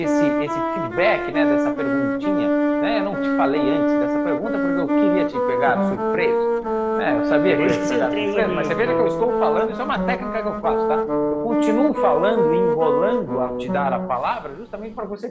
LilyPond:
\new Staff \with { instrumentName = "bassoon" } { \time 4/4 \tempo 4 = 136 d'4 e'4 f'4 d'4 | cis'4 d'2 cis'4 | d'2 cis'4 d'4 | b4 g8 a8 ais4 a4 |
d'2. gis4 | e4 a4 gis8 fis8 gis4 | a4 d4 d'4 b4 | ais4 b4 b,4 fis4 | }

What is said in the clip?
esse, esse feedback né, dessa perguntinha né? Eu não te falei antes dessa pergunta porque eu queria te pegar surpreso. É, eu sabia que ia te pegar surpreso, mas você veja que eu estou falando, isso é uma técnica que eu faço, tá? Eu continuo falando e enrolando ao te dar a palavra justamente para que você